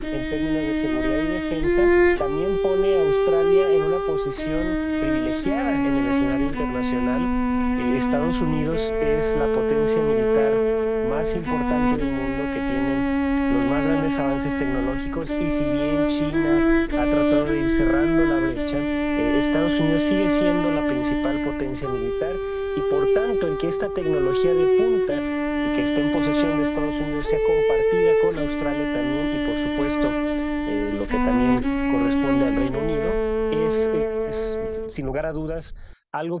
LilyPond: \new Staff \with { instrumentName = "viola" } { \time 4/4 \tempo 4 = 55 dis'4. f'8 g'2 | dis'4 cis'4 b2 | a2~ a8 b8 cis'4~ | cis'2 d'4 e'8 d'8 |
e'4 d'2. | g'2 fis'4 d'4~ | d'4 a'4 d'2~ | d'8 b8 cis'4 a2 | }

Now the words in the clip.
en términos de seguridad y defensa, también pone a Australia en una posición privilegiada en el escenario internacional. Eh, Estados Unidos es la potencia militar más importante del mundo que tiene los más grandes avances tecnológicos y si bien China ha tratado de ir cerrando la brecha, eh, Estados Unidos sigue siendo la principal potencia militar y por tanto el que esta tecnología de punta y que esté en posesión de Estados Unidos sea compartida con Australia también y por supuesto eh, lo que también corresponde al Reino Unido es, es sin lugar a dudas algo